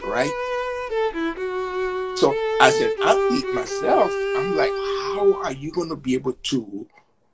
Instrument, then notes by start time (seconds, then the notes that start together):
violin
0.00 B4
0.90 A4
1.13 E4
1.36 F#4
2.28 A4
2.96 G4
3.43 F#4
3.68 G4